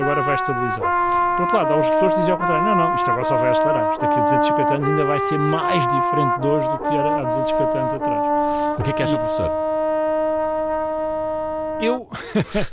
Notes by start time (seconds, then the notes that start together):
0.00 F#4
0.82 F4
1.61 D#4
2.39 F4
3.20 D#4
3.99 D4
4.81 G4
5.60 F4
6.40 D#4
6.82 D4
7.21 D#4
7.99 D4
8.80 D#4